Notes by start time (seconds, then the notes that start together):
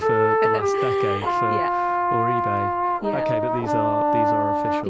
0.00 A4
0.59 G4
1.24 F4
3.02 D#4
3.65 D4